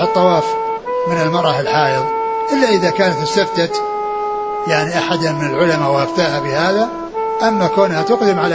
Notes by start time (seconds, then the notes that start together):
0.00 A4
0.83 B4
1.63 A4
3.66 G#4
4.88 E4
7.11 A4
7.91 G4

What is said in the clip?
الطواف من المرأة الحائض. إلا إذا كانت استفتت يعني أحدا من العلماء وأفتاها بهذا أما كونها تقدم على